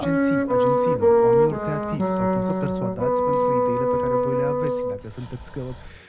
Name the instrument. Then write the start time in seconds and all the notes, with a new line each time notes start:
bassoon
0.00 C#4
0.47 B3
1.00 A#3
1.49 G#3
1.98 F#3
2.97 B3